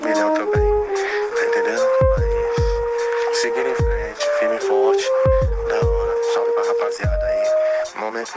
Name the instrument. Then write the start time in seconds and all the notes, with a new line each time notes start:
horn
0.01 D#4
0.42 G#4
0.87 G4
1.08 G#4
1.31 A#4
1.74 C5
2.18 A#4
4.18 D5
4.59 G4
5.03 C5
5.47 A#4
7.01 D#5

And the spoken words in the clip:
milhão também, tá entendendo? Mas seguindo em frente, firme e forte, da hora. Salve pra rapaziada aí. Momento